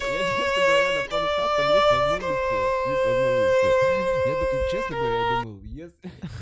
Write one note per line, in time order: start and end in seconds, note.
0.00 1.07 C#5
1.10 2.19 D5
2.21 4.90 C5
4.90 5.43 A#4